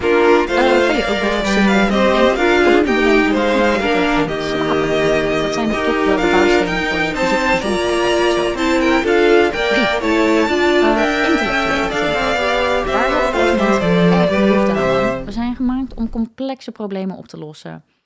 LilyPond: <<
  \new Staff \with { instrumentName = "violin" } { \time 4/4 \tempo 4 = 126 ais'4 f''2 g''8 f''8 | dis''4 f''4 g''4 f''4~ | f''4 dis''2.~ | dis''4 f''4 g''4 a''4 |
ais''2 a''8 g''8 f''4 | g''4 a''2 g''4~ | g''4 f''2 e''4 | f''8 e''8 d''2 e''4 | }
  \new Staff \with { instrumentName = "violin" } { \time 4/4 f'4 c''4 d''2 | c''4 ais'8 gis'8 g'4 c''4 | ais'4 g'2. | ais'2. c''4 |
d''2 c''8 ais'8 a'4 | d''4 cis''4 d''4 e''4~ | e''4 d''2 c''4~ | c''2 b'4 c''4 | }
  \new Staff \with { instrumentName = "viola" } { \time 4/4 d'4 f'4 ais'4 b'4 | g'4 f'4 dis'2 | d'4 ais2. | g'4 f'4 dis'2 |
f'2 e'4 f'4 | ais'4 e'4 f'4 ais'4 | a'2 g'2 | f'8 g'8 a'4 g'2 | }
  \new Staff \with { instrumentName = "cello" } { \time 4/4 ais4 a4 ais8 gis8 g4 | c'4 d'4 dis'4 gis4 | ais4 dis2. | dis'4 d'4 dis'4 c'4 |
ais2 c'4 d'4 | ais4 a4 d'2 | cis'4 d'8 c'8 b4 c'8 b8 | a8 g8 f4 g4 c4 | }
>>